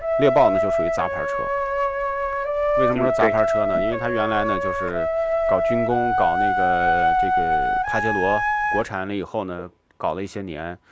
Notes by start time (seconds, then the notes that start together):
0.00 E5
0.98 C#5
2.45 D5
2.96 E5
3.91 C#5
4.91 E5
5.88 F#5
7.83 G#5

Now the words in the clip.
猎豹呢就属于杂牌车。为什么说杂牌车呢？因为它原来呢就是搞军工，搞那个这个帕杰罗国产了以后呢，搞了一些年。